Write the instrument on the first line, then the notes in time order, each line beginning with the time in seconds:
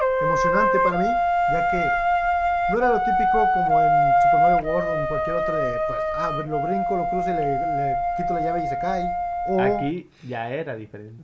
flute
0.00 C5
0.91 F5
2.78 F#5
3.68 F5
4.62 D#5
6.44 F5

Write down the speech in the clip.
emocionante para mí, ya que no era lo típico como en Super Mario World o en cualquier otro de, pues, ah, lo brinco, lo cruzo y le, le quito la llave y se cae. O Aquí ya era diferente.